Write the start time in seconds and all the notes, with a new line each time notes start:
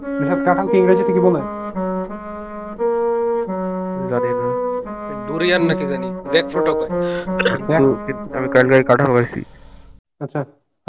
0.00 C#4
0.65 A#3
1.38 G#3
1.73 F#3
2.08 G#3
2.77 A#3
3.46 F#3
4.12 B3
4.84 G#3
5.52 F#3
6.24 C#3
6.51 D#3
6.88 F3
7.25 F#3
7.58 G#3
8.27 C#3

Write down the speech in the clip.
রিশাদ কাঁঠাল কি ইংরেজিতে কি বলে জানি না ডুরিয়ান নাকি জানি জ্যাক ফ্রুট কয় আমি কালকে কাঁঠাল খাইছি আচ্ছা